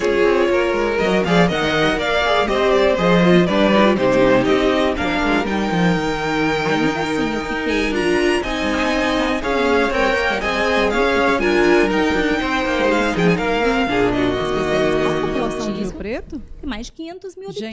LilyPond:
<<
  \new Staff \with { instrumentName = "violin" } { \time 4/4 \tempo 4 = 121 cis''2 dis''8 f''8 fis''4 | f''4 dis''8 d''8 dis''4 d''4 | c''4 dis''4 f''4 g''4~ | g''2.~ g''8 gis''8 |
ais''4 gis''2 f''4 | g''4 gis''4 f''4 gis''4 | g''2 f''8 g''16 gis''16 f''4~ | f''8 dis''2.~ dis''8 | }
  \new Staff \with { instrumentName = "violin" } { \time 4/4 gis'4 ais'4. d''8 dis''4 | d''4 c''2 b'4 | g'2 ais'2~ | ais'1~ |
ais'4 dis''2 cis''4~ | cis''4 dis''4 cis''4 ais'4~ | ais'4 c''4. gis'8 ais'4 | gis'8 fis'2.~ fis'8 | }
  \new Staff \with { instrumentName = "viola" } { \time 4/4 f'2 fis'8 gis'8 ais'4~ | ais'8 gis'8 g'4 gis'8 f'8 d'8 dis'16 f'16 | dis'2 d'4 dis'4~ | dis'1 |
f'4 dis'2 gis'4 | ais'4 gis'2 f'4 | dis'2.~ dis'8 c'8 | d'4 ais2. | }
  \new Staff \with { instrumentName = "cello" } { \time 4/4 cis'8 c'8 ais8 gis8 fis8 f8 dis4 | ais4 c'4 f4 g4 | c4 c'4 ais8 gis8 g8 f8 | dis2. dis'4 |
d'4 c'2 cis'4 | c'8 ais8 c'4 cis'4 d'4 | dis'8 d'8 c'8 ais8 gis8 f8 ais4 | ais,4 dis2. | }
>>